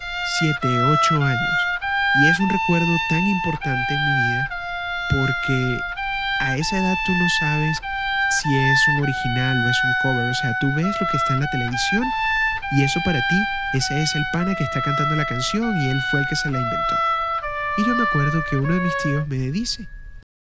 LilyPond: \new Staff \with { instrumentName = "oboe" } { \time 4/4 \tempo 4 = 100 f''4 e''4 f''4 g''4 | a''2 g''4. f''8~ | f''2 g''4 a''4~ | a''4 g''4 a''4 fis''4~ |
fis''2 e''4 fis''8 g''8 | a''4 g''2 fis''4 | e''2 fis''4. e''8~ | e''4 d''2 cis''4 | }